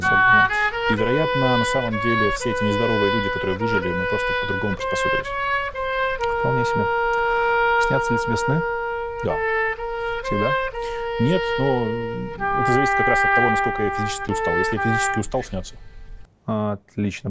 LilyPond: \new Staff \with { instrumentName = "oboe" } { \time 4/4 \tempo 4 = 126 fis'4 gis'8 ais'8 b'2 | cis''4 b'2~ b'8 ais'8 | b'2 c''4 cis''4 | c''4 ais'2.~ |
ais'2.~ ais'8 a'8~ | a'8 ais'4 c''4 ais'4.~ | ais'2 g'2~ | g'2 a'4 g'4 | }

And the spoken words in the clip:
приспособленный. И, вероятно, на самом деле все эти нездоровые люди, которые выжили, мы просто по-другому приспособились. Вполне себе. Снятся ли тебе сны? Да. Всегда? Нет, но это зависит как раз от того, насколько я физически устал. Если я физически устал, снятся. Отлично.